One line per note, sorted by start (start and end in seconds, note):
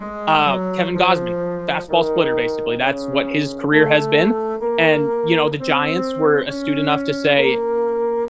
0.00 0.44 G#3
0.44 0.91 F#3
0.93 1.85 F3
1.88 2.79 D#3
2.79 3.70 C#3
3.70 4.59 A3
4.59 5.51 A#3
5.58 6.46 C4
6.46 7.36 C#4
7.36 8.28 A#3